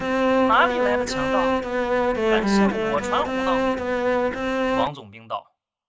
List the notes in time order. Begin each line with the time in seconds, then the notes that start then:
0.00 C4
0.53 B3
1.09 C4
1.63 B3
2.15 A3
2.42 G3
2.71 A3
2.99 B3
3.25 C4
3.77 B3
4.34 C4